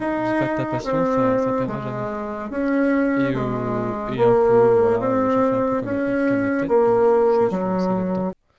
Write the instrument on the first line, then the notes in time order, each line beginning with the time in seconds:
bassoon
0.00 D#4
0.83 C4
1.67 G#3
2.50 C#4
3.33 G#3
4.17 A#3
4.99 C4
5.84 C#4
6.68 A#3
7.50 F#3